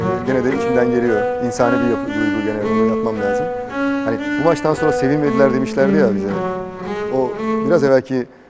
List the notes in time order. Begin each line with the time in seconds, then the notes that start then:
0.00 F#3
0.24 G#3
0.53 A#3
1.05 B3
1.58 C#4
2.08 D4
2.63 A3
3.16 B3
3.70 C#4
4.18 D4
4.76 B3
5.24 A3
5.77 G3
6.32 F#3
6.85 G#3
7.37 A3